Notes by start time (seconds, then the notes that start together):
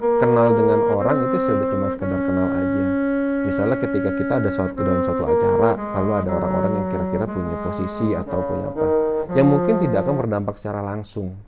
0.00 A#3
0.97 C4
1.99 C#4
4.75 C4
5.25 A#3
5.75 G#3
6.25 F#3
7.25 G#3
8.25 C#3
8.75 D#3
9.27 F3